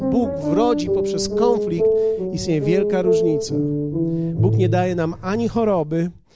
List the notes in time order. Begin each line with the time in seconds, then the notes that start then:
0.00 C4
0.23 C#4
0.42 D4
0.86 G3
1.29 G#3
1.77 A3
2.17 F#3
2.60 G#3
3.03 A3
3.49 D3
3.92 E3
4.37 A2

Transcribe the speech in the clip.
Bóg wrodzi poprzez konflikt, istnieje wielka różnica. Bóg nie daje nam ani choroby,